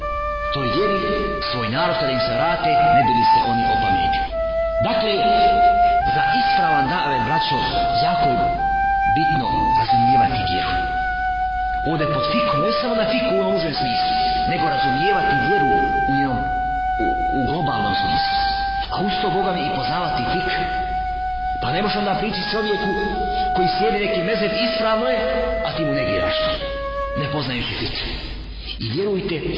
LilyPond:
\new Staff \with { instrumentName = "flute" } { \time 4/4 \tempo 4 = 70 d''2 e''4 f''8 a''8 | g''4 e''4 f''4 g''4 | a''4 f''4 g''4 a''8 g''8 | fis''2 d''4 e''4 |
fis''4 g''2 fis''4~ | fis''8 g''4. fis''2~ | fis''2 gis''4 fis''4 | e''2 dis''4 cis''4 | }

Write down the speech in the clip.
toj vjeri svoj narod kada im se vrate ne bili se oni opametili dakle za ispravan davet braćo jako je bitno razumijevati vjeru. Ovdje pod fiku ne samo na fiku u onom smislu nego razumijevati vjeru u njenom u, u globalnom smislu. A uz to Boga mi i poznavati fik pa ne možeš onda pričati čovjeku koji slijedi neki mezeb ispravno je a ti mu negiraš ne poznajući fik I vjerujte